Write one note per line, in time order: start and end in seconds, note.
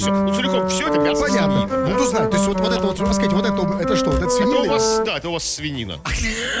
0.01 0.42 G3
0.42 0.84 F#3
0.84 1.26 D3
1.26 1.68 G3
1.68 1.90 C4
1.91 2.11 B3
2.11 2.29 A3
2.29 2.50 G3
2.52 2.95 F#3
2.98 3.81 G3
3.81 4.22 C4
4.22 4.64 B3
4.66 5.06 A3